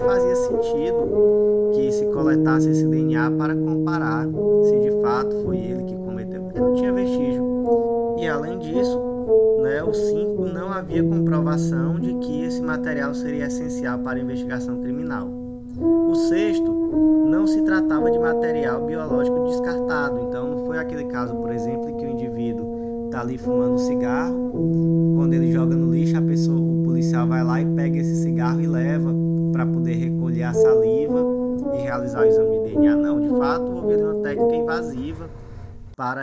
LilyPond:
\new Staff \with { instrumentName = "tuba" } { \time 4/4 \tempo 4 = 55 b8 ais8 gis4 dis2 | gis4 fis4 b4 ais4 | b8 a8 gis8 fis8 e4 b4~ | b2~ b8 e'4 dis'8~ |
dis'8 ais4 b2 ais8~ | ais4. b4 e4.~ | e1 | a8 b8 cis'8 a8 d'8 b8 gis8 ais8 | }